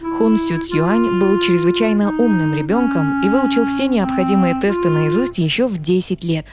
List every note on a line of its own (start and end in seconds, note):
0.00 0.67 E4
0.68 2.00 F4
2.00 2.67 D#4
2.67 3.98 C#4
3.98 4.65 C4
4.65 5.32 F4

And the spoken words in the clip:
Хун Сю Цюань был чрезвычайно умным ребенком и выучил все необходимые тесты наизусть еще в 10 лет.